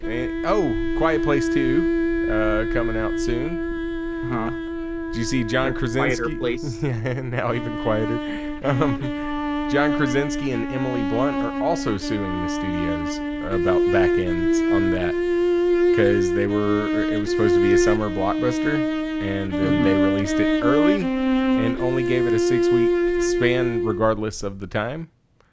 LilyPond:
\new Staff \with { instrumentName = "viola" } { \time 4/4 \tempo 4 = 80 e'1~ | e'1~ | e'2 d'4. cis'8 | d'2 cis'2 |
d'2 f'4 e'4 | f'2 dis'4 f'4 | dis'2 d'4 dis'8 d'8 | c'4 f'2. | }